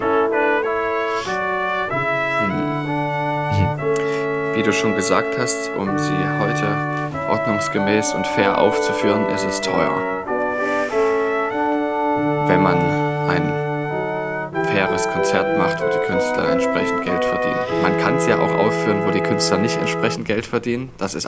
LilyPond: <<
  \new Staff \with { instrumentName = "trumpet" } { \time 4/4 \tempo 4 = 95 a'8 b'8 cis''4 d''4 e''4 | fis''2 e''2~ | e''4~ e''16 d''2 e''8.~ | e''16 fis''2 e''4.~ e''16~ |
e''16 d''4 e''4 fis''4.~ fis''16~ | fis''2. g''4~ | g''4 fis''4 e''4 dis''4 | e''1 | }
  \new Staff \with { instrumentName = "horn" } { \time 4/4 e'4 a'2.~ | a'1~ | a'1~ | a'4~ a'16 b'2 ais'8.~ |
ais'16 fis'8 d'8 a'2~ a'8.~ | a'2. g'8 a'8 | b'4 c''8 b'4 a'8 b'4~ | b'1 | }
  \new Staff \with { instrumentName = "trombone" } { \time 4/4 cis'8 d'8 e'4 fis'4 e'4~ | e'8 d'4. cis'2~ | cis'4~ cis'16 fis'2 e'8.~ | e'16 d'2. cis'8.~ |
cis'16 d'8 g'8 cis'4 d'4.~ d'16~ | d'2 dis'4 e'4~ | e'4. dis'8 e'4 fis'4 | gis'1 | }
  \new Staff \with { instrumentName = "tuba" } { \time 4/4 a2 fis4 cis4 | d2 a2~ | a4~ a16 d2 cis'8.~ | cis'16 d'8 cis'8 b8 a8 g4 fis8.~ |
fis16 b4 a4 d'4 d8.~ | d2 fis4 e8 fis8 | g8 e8 a8 b8 c'4 b4 | e1 | }
>>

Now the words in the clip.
Hm. Wie du schon gesagt hast, um sie heute ordnungsgemäß und fair aufzuführen, ist es teuer. Wenn man ein faires Konzert macht, wo die Künstler entsprechend Geld verdienen. Man kann es ja auch aufführen, wo die Künstler nicht entsprechend Geld verdienen. Das ist